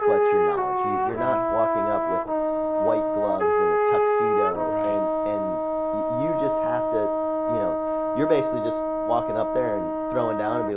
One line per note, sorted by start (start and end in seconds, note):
0.00 0.56 G#4
0.56 1.13 F#4
1.14 2.26 E4
2.26 3.39 D#4
3.40 4.53 G#4
4.54 10.73 D#4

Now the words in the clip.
but your knowledge. You, You're Mm-hmm. not walking up with white gloves and a tuxedo Right. and and you just have to, you know, you're basically just walking up there and throwing down and be